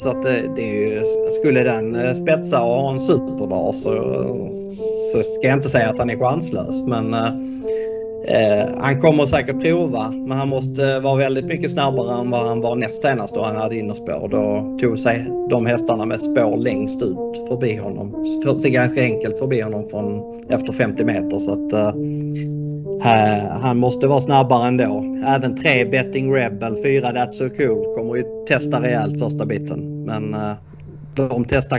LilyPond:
\new Staff \with { instrumentName = "tuba" } { \time 4/4 \tempo 4 = 63 c'4 a4 f4 c'4 | g4 a4 b4 c'4 | a4 b4 c'4 c4 | f8 g8 a4 ais4 c'4 |
f'8 e'8 d'8 c'8 ais4 dis'4 | a4 ais8 c'8 d'4 d4 | g4 b4 c'4 g4 | gis4 a4 d2 | }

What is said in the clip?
så att det, det är ju, skulle den eh, spetsa och ha en superdag så, så ska jag inte säga att han är chanslös men eh, eh, han kommer säkert prova men han måste eh, vara väldigt mycket snabbare än vad han var näst senast då han hade innerspår. Då tog sig de hästarna med spår längst ut förbi honom. För, ganska enkelt förbi honom från efter 50 meter så att eh, han måste vara snabbare ändå. Även 3 Betting Rebel, 4 That's So Cool kommer ju testa rejält första biten. Men uh, de testar